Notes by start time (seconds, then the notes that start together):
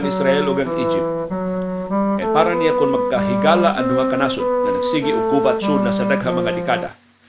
0.00 F#3
0.64 E3
1.29 F#3
1.89 G3
2.20 A3
2.50 B3
3.14 G3
3.75 C4
4.37 B3
5.01 A3
5.61 G3
6.23 F3